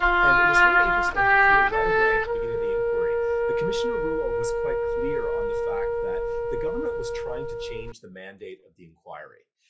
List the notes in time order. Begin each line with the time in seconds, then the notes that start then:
0.00 F4
1.15 G4
1.70 A4
2.26 A#4